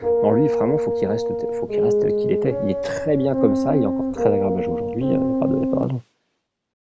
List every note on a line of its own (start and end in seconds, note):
0.02 1.67 A#3
1.67 2.48 G#3
2.48 3.31 C#4
3.31 4.15 C4
4.16 5.00 A#3
5.00 5.83 C4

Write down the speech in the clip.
Non lui vraiment faut qu'il reste faut qu'il reste tel qu'il était. Il est très bien comme ça, il est encore très agréable à jouer aujourd'hui. Il n'y a pas de, de raison.